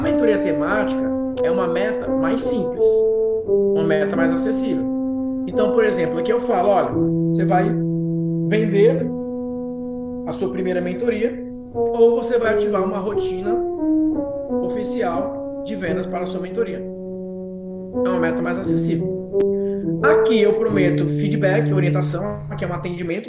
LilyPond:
\new Staff \with { instrumentName = "tuba" } { \time 4/4 \tempo 4 = 87 d'4 c'4 b4 c'8 b8 | a4 g4 c'2 | b2 e2~ | e4 b2.~ |
b4 ais4 gis8 fis8 fis'8 f'8 | dis'8 cis'8 b4 cis'4 fis4~ | fis2 b4 e8 fis8 | g8. e16 a4 d2 | }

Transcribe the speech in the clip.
mentoria temática, é uma meta mais simples, uma meta mais acessível. Então, por exemplo, aqui eu falo, olha, você vai vender a sua primeira mentoria ou você vai ativar uma rotina oficial de vendas para a sua mentoria. É uma meta mais acessível. Aqui eu prometo feedback, orientação, aqui é um atendimento